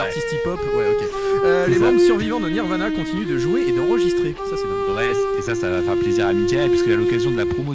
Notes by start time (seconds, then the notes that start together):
0.00 A#4
0.55 G#4
1.11 G4
1.64 F4
2.19 D#4
3.24 F4
4.37 G4
5.45 F4